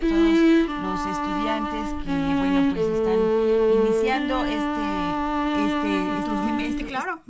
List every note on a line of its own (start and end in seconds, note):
0.02 0.67 E4
0.67 2.05 D4
2.06 2.75 C#4
2.75 4.13 A3
4.13 6.89 D4